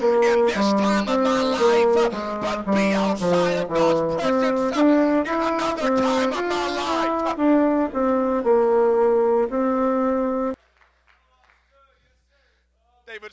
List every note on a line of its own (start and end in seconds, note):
0.00 0.53 A#3
0.54 1.05 G3
1.05 1.58 C4
1.58 2.11 A#3
2.11 2.64 G#3
2.65 3.17 G3
3.20 3.67 F3
3.67 4.20 E3
4.21 4.73 C4
4.74 5.26 D4
5.26 5.78 E4
5.80 6.33 C4
6.34 6.85 F4
6.85 7.36 E4
7.36 7.89 D4
7.93 8.44 C4
8.44 9.49 A#3
9.49 10.54 C4